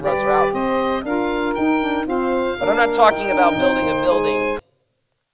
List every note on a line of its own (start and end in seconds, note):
0.00 1.02 G4
0.00 0.52 B4
0.00 0.53 D5
0.06 0.53 G3
0.52 1.03 C4
0.52 1.02 C5
0.52 1.04 D#5
1.03 1.54 D4
1.03 1.56 F4
1.03 2.06 A#4
1.03 1.54 F5
1.54 1.80 D#4
1.54 2.07 D#4
1.54 2.05 G5
1.80 2.04 D4
2.04 2.55 C4
2.04 2.58 F4
2.04 2.57 C5
2.04 3.08 F5
2.59 3.09 A#3
2.59 3.09 D4
2.59 3.58 A#4
3.08 4.59 D#4
3.08 3.30 D#4
3.08 4.09 G5
3.30 3.56 D4
3.56 3.82 C4
3.56 4.59 C5
3.82 4.08 A#3
4.09 4.59 G#3
4.09 4.59 G#5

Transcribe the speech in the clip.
Russ Routon. But I'm not talking about building a building.